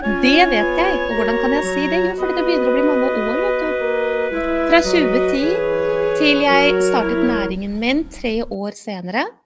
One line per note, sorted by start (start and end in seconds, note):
0.00 0.54 C#4
0.00 1.10 F4
0.00 2.15 C#5
0.00 1.08 G#5
0.57 1.11 B3
1.09 1.62 A#3
1.09 4.31 F#4
1.09 2.16 A#5
1.62 2.15 F#3
2.16 3.77 B3
2.16 6.45 B4
2.16 4.31 D#5
3.78 4.30 A#3
4.30 4.83 G#3
4.30 4.83 E4
4.30 4.83 E5
4.83 5.36 F#3
4.83 5.36 F#4
4.83 5.37 D#5
5.38 6.47 E3
5.38 6.45 G#4
5.38 7.53 C#5
6.45 7.54 F#3
6.45 7.00 F#4
6.45 7.52 A#4
7.00 7.54 E4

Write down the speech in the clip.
Det vet jeg. Og hvordan kan jeg si det? Jo, fordi det begynner å bli mange år, vet du. Fra 2010 til jeg startet næringen min tre år senere,